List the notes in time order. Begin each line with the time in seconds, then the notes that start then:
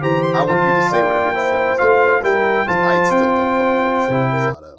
0.00 E3 G4 C5 A#5
0.22 C6
0.33 A#5
0.47 F3 F4 A5
0.90 A#3 D5 G5
1.34 E4 C5
1.77 A3 F4 F5
2.21 G3 E4 A#4 G5
2.66 F3 F4 C5 A5
3.10 C4 G5
4.08 C3 E4
4.32 A#4